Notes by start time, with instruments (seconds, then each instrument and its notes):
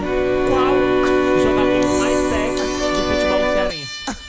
0.00 cello B2, viola D4, violin F#4 B4
2.79 cello B3, violin D5